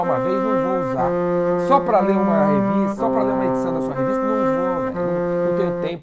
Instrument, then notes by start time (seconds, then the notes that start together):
bassoon
0.02 C4
0.97 F3
1.96 G3
2.96 C3
3.93 C4
4.92 F3